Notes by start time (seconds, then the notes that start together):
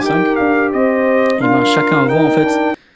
0.00 D#4 G4 A#4 G5
0.35 D4 F5
0.72 C4 C5 D#5
1.40 D4 F4 A#4 F5
2.07 D#4 G5
2.42 D4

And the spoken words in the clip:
5, et ben, chacun voit en fait